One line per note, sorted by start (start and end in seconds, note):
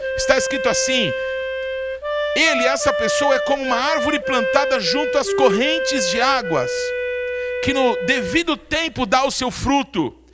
0.00 2.00 C5
2.01 2.41 D5
2.44 2.79 E5
2.79 3.59 D5
3.61 3.81 C5
3.83 4.22 D5
4.22 4.82 C5
4.83 5.23 B4
5.24 5.60 G4
5.60 6.40 C5
6.41 8.41 B4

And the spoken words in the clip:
Está escrito assim: ele, essa pessoa, é como uma árvore plantada junto às correntes de águas, que no devido tempo dá o seu fruto,